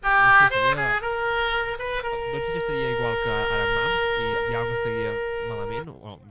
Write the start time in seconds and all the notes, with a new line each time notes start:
0.03 G4
0.50 C5
0.76 G#4
1.01 A#4
1.78 B4
2.02 A#4